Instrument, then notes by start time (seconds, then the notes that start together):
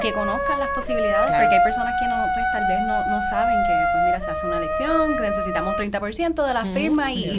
flute
0.00 C#5
0.87 D#5
1.26 F5
1.67 F#5
3.33 F5
4.19 D#5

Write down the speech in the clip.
Y que, conozcan las posibilidades, porque hay personas que no pues tal vez no, no saben que, pues mira, se hace una elección, que necesitamos 30% de las firmas y,